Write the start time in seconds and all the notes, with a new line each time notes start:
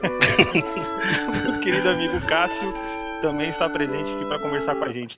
0.00 B3 F#4 B4 D5
0.55 C#4 E4 A4 E5
1.10 D4 F#5
1.65 B3 B4 G5
2.19 C#4 E4 A4 A5
2.74 G5
3.26 D4 F#5
3.83 G3 B4 E5
4.37 A3 C#4 A4
4.66 G4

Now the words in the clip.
Meu querido amigo Cássio também está presente aqui para conversar com a gente.